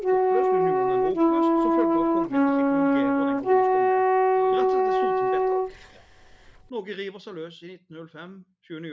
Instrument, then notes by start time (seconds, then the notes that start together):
saxophone
0.00 F#4
1.13 E4
2.27 C#4
3.43 F#4